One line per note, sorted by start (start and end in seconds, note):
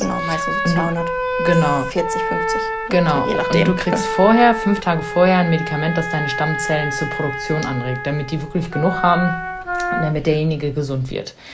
0.00 0.95 C#5
0.95 1.92 B4
1.95 2.91 A4
2.91 3.85 B4
3.85 4.82 A4
4.83 8.70 G#4
8.70 9.65 F#4
9.65 10.13 F4